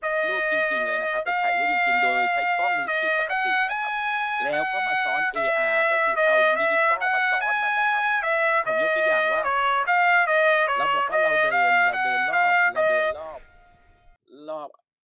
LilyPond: \new Staff \with { instrumentName = "trumpet" } { \time 4/4 \tempo 4 = 146 dis''2. f''4~ | f''2. dis''4 | fis''4 gis''2 fis''4~ | fis''4 e''2 dis''4 |
e''4 fis''4 gis''2 | e''4 dis''2 cis''4 | f''4 dis''4 cis''4 dis''4 | f''4 fis''4 f''4 dis''4 | }